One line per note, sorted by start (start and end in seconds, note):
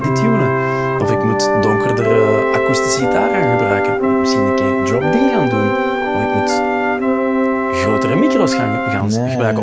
0.00 1.01 C3
0.00 1.01 E4
0.00 9.00 G4
0.00 1.00 C5
1.01 2.00 G3
1.01 2.01 D4
1.01 2.00 D5
2.00 2.99 A3
2.00 3.01 C4
2.00 2.99 E5
2.99 3.99 B3
2.99 3.98 D4
2.99 3.99 F5
3.98 4.98 C4
3.98 5.00 C4
3.98 5.01 E5
5.01 6.99 B3
5.01 5.49 D4
5.01 6.49 G5
5.49 5.99 C4
6.04 6.99 D4
6.49 6.99 F5
6.99 8.99 C4
6.99 8.51 E5
8.51 9.00 F5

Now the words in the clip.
detunen. Of ik moet donkerder eh, akoestische gitaar gaan gebruiken. Ik moet misschien een keer drop D gaan doen. Of ik moet grotere micro's gaan, gaan Nee, gebruiken.